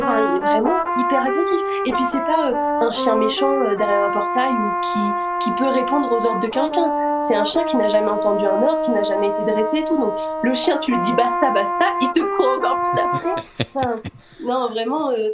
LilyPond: \new Staff \with { instrumentName = "trombone" } { \time 4/4 \tempo 4 = 143 cis'4 d'8 e'8 f'4 g'4~ | g'8 f'8 e'4 d'4 c'4 | g'4 f'2.~ | f'2.~ f'8 dis'8 |
d'2 dis'2~ | dis'1~ | dis'2 f'2~ | f'4 g'4 f'4. e'8 | }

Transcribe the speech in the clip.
Enfin, il est vraiment hyper agressif. Et puis c'est pas euh, un chien méchant euh, derrière un portail ou qui, qui peut répondre aux ordres de quelqu'un. C'est un chien qui n'a jamais entendu un ordre, qui n'a jamais été dressé et tout. Donc le chien, tu lui dis basta, basta, il te court encore plus après. non, vraiment.